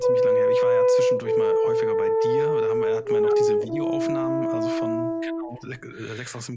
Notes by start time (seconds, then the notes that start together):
0.00 B4
1.24 A4
3.05 G#4
3.67 E4